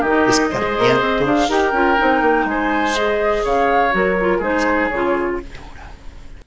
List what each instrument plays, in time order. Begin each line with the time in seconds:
0.00 bassoon D#3, clarinet D#4, oboe G4, flute D#5
0.50 bassoon G#3, clarinet G#4, oboe C5
0.78 bassoon A#3
1.00 bassoon C4
1.24 bassoon D4, flute F5
1.48 bassoon D#4, clarinet G4, oboe A#4, flute G5
1.72 bassoon C#4, clarinet F4
1.97 bassoon C4, clarinet D#4
2.21 bassoon A#3
2.44 bassoon G#3, oboe C5, flute G#5
2.94 clarinet G#4, flute D#5
3.43 bassoon C#3, oboe C#5, flute F5
3.91 bassoon F#3, clarinet F#4, flute A#4
4.20 clarinet F4
4.38 bassoon G#3, clarinet D#4, oboe G#4, flute C5
4.89 bassoon C#3, clarinet F4, flute C#5